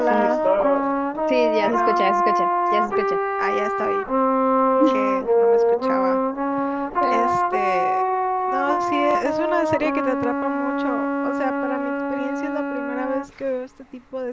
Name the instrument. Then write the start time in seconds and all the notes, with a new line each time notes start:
trombone
0.00 D#4
0.62 C#4
1.15 D#4
1.72 F4
2.91 G4
4.08 C4
5.23 A#3
5.78 C4
6.34 C#4
6.94 F4
7.51 F#4
8.66 F4
9.24 D#4
9.82 C#4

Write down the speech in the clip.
sí está. Sí, ya se escucha, ya se escucha, ya se escucha. Ah, ya estoy. Que no me escuchaba. Este, no, sí, e, es una serie que te atrapa mucho. O sea, para mi experiencia es la primera vez que veo este tipo de